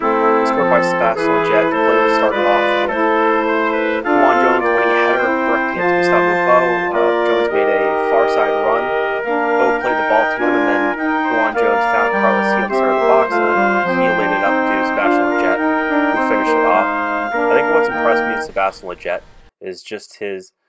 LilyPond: <<
  \new Staff \with { instrumentName = "clarinet" } { \time 4/4 \tempo 4 = 104 a'2 b'4 c''4 | d''4 c''2 f''4 | g''2 a''2 | d''4 dis''2. |
f''4 g''4 gis''4 g''4 | f''4 g''4 e''4 f''4 | g''2 f''4 g''4~ | g''4 f''2 g''4 | }
  \new Staff \with { instrumentName = "trumpet" } { \time 4/4 e'4 a'4 gis'4 a'4 | b'4 a'4 c''8 b'8 a'4 | d''4 c''2. | ais'1~ |
ais'2.~ ais'8 c''8 | d''2 c''2~ | c''2~ c''8 ais'4. | c''2 ais'2 | }
  \new Staff \with { instrumentName = "saxophone" } { \time 4/4 c'2 e'2 | f'4 e'2 f'4~ | f'4 e'4 f'2~ | f'4 g'2. |
d'4 dis'4 f'4 dis'4 | ais'2 g'4 f'4 | c'8 d'8 dis'4 f'4 dis'4~ | dis'2 d'4 ais4 | }
  \new Staff \with { instrumentName = "bassoon" } { \time 4/4 a4 f4 e4 a4 | gis4 a2 d'8 c'8 | ais4 c'4 f2 | ais4 dis2. |
ais4 dis'4 d'4 dis'4 | ais4 g4 c'8 ais8 a8 g8 | f4 c'4 d'4 dis'8 d'8 | c'8 ais8 gis4 ais4 dis4 | }
>>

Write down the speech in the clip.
was scored by Sebastian Lletget. The play was started off with DeJuan Jones winning a header, directing it to Gustavo Bou. Uh, Jones made a far side run. Bou played the ball to him, and then DeJuan Jones found Carlos Gil inside of the box, and then he laid it up to Sebastian Lletget, who finished it off. I think what's impressed me with Sebastian Lletget is just his–